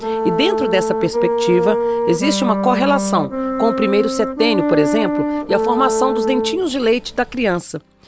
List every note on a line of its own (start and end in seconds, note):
0.00 1.09 A3
1.12 2.19 A#3
2.19 3.28 G3
3.29 4.35 C4
4.35 5.44 D4
5.47 6.57 A3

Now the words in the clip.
E dentro dessa perspectiva, existe uma correlação com o primeiro setênio, por exemplo, e a formação dos dentinhos de leite da criança.